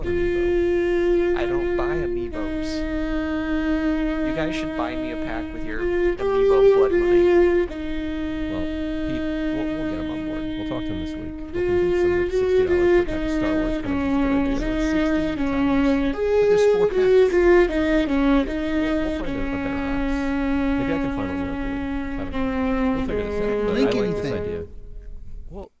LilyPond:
\new Staff \with { instrumentName = "viola" } { \time 4/4 \tempo 4 = 78 f'2. dis'4~ | dis'2.~ dis'8 f'8 | g'4 f'4 dis'2~ | dis'2. f'4 |
fis'8 f'8 dis'4 cis'4 dis'4 | cis'4 gis'4 fis'8 f'8 dis'8 cis'8 | dis'4 cis'2.~ | cis'4 c'4 gis2 | }